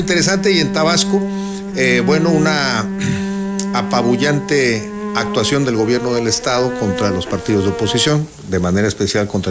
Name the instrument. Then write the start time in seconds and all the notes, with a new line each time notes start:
cello
0.01 G3
1.71 F#3
2.58 G3
4.74 G#3
5.56 A#3
6.40 B3
7.31 A#3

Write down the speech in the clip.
interesante. Y en Tabasco, eh, bueno, una apabullante actuación del gobierno del Estado contra los partidos de oposición, de manera especial contra